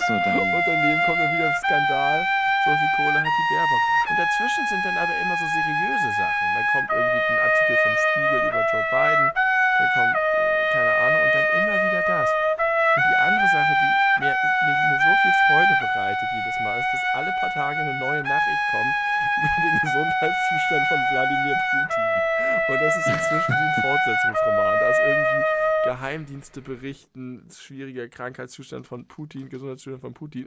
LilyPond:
\new Staff \with { instrumentName = "trumpet" } { \time 4/4 \tempo 4 = 74 f''2 g''2 | ais''4 gis''2.~ | gis''8 dis''2 e''4 fis''8~ | fis''8 dis''2. e''8 |
fis''8 g''4 fis''4 g''4 fis''8~ | fis''2~ fis''8 gis''4.~ | gis''8 fis''2~ fis''8 e''4~ | e''4 fis''4 dis''2 | }